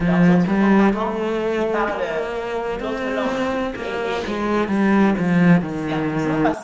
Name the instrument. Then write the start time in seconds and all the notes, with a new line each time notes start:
cello
0.00 F3
0.47 G3
0.93 A3
1.90 A#3
2.80 C4
3.75 A#3
4.27 G#3
4.67 G3
5.18 F3
5.61 D#3